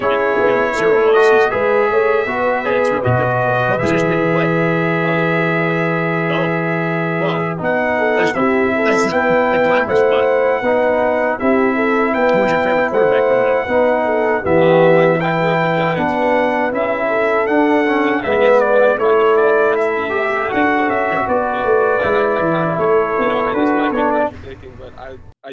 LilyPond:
<<
  \new Staff \with { instrumentName = "trumpet" } { \time 4/4 \tempo 4 = 79 cis''4. dis''8 e''2 | dis''4 e''2.~ | e''2 fis''4 e''4 | g''4 fis''2 e''4 |
g''4 fis''2 e''4 | g''4 fis''4 e''4 fis''4 | e''8 d''8 cis''8 d''8 e''4 fis''8 e''8 | d''2 cis''4 b'8 cis''16 d''16 | }
  \new Staff \with { instrumentName = "horn" } { \time 4/4 gis'4 a'4 b'8 cis''8 b'4~ | b'1~ | b'2~ b'8 a'8 g'8 a'8 | b'4 c''4 b'4 g'8 a'8 |
b'4 c''4 b'8 a'8 g'4 | b'2~ b'8 a'4. | b'4 a'2. | b'2 a'2 | }
  \new Staff \with { instrumentName = "trombone" } { \time 4/4 e'4. fis'8 gis'4 fis'8 gis'8 | fis'4 gis'2.~ | gis'2 dis'4 e'4~ | e'2 dis'4 e'4~ |
e'2 dis'4 b4 | e'4 d'4 e'4 d'8 cis'8 | b4 e'4. g'8 fis'4~ | fis'4 e'2 fis'8 d'8 | }
  \new Staff \with { instrumentName = "tuba" } { \time 4/4 cis'8 b8 a4 gis8 a8 b4 | b,4 e2.~ | e2 b4 c'4 | b4 a4 b4 c'4 |
b4 a4 b4 e4~ | e4 b4 cis'4 d'4 | gis4 a2 d'8 cis'8 | b8 a8 gis8 e8 a8 b8 d'8 b8 | }
>>